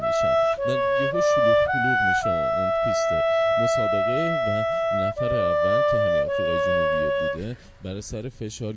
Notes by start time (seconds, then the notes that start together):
0.00 E5
0.57 C#5
1.12 D5
1.67 F#5
2.21 E5
5.16 D5
6.26 C#5